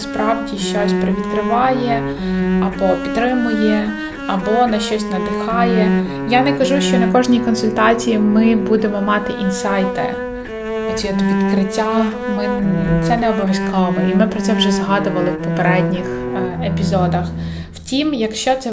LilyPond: \new Staff \with { instrumentName = "cello" } { \time 4/4 \tempo 4 = 109 cis'4 fis4 gis4 cis4 | fis4 cis'4 d'4 dis'8 cis'8 | b8 ais8 gis4 fis4 cis4 | fis4 b,2. |
b2. a4 | g4 a4 b4 e4 | a8 g8 fis4 g4 dis4 | e4 b,4 e,2 | }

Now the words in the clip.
справді щось привідкриває, або підтримує, або на щось надихає. Я не кажу, що на кожній консультації ми будемо мати інсайти оці от відкриття, ми це не обов'язково, і ми про це вже згадували в попередніх е, епізодах. Втім, якщо це